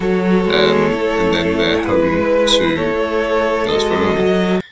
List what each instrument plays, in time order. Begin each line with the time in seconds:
0.00 cello F#3, viola F#4, violin A4 C#5
0.45 cello G#3
0.91 cello A3, viola E4
1.83 cello G#3, violin B4
2.75 cello A3, violin A4 C#5
3.67 cello G#3, viola F#4, violin D#5
4.18 cello F#3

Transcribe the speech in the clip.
um, and then they're home to Hellas Verona.